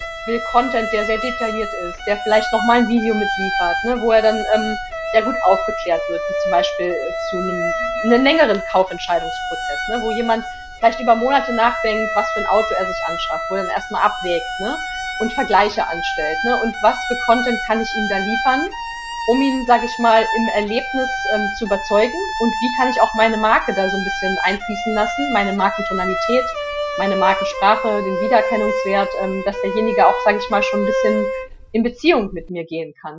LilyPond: \new Staff \with { instrumentName = "violin" } { \time 4/4 \tempo 4 = 61 e''2 fis''4 g''4 | fis''4 e''4 d''4 e''4~ | e''4 fis''2 e''4~ | e''2 fis''2 |
g''4 fis''4 g''4 ais''4 | a''4 g''4 a''2 | g''4 f''4 e''4 d''4 | c''2 b'4 c''4 | }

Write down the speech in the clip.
will Content, der sehr detailliert ist, der vielleicht noch mal ein Video mitliefert, ne, wo er dann ähm, sehr gut aufgeklärt wird, wie zum Beispiel äh, zu einem, einem längeren Kaufentscheidungsprozess, ne, wo jemand vielleicht über Monate nachdenkt, was für ein Auto er sich anschafft, wo er dann erstmal abwägt ne, und Vergleiche anstellt. Ne, und was für Content kann ich ihm da liefern, um ihn, sage ich mal, im Erlebnis ähm, zu überzeugen und wie kann ich auch meine Marke da so ein bisschen einfließen lassen, meine Markentonalität, meine Markensprache, den Wiedererkennungswert, ähm, dass derjenige auch, sage ich mal, schon ein bisschen in Beziehung mit mir gehen kann.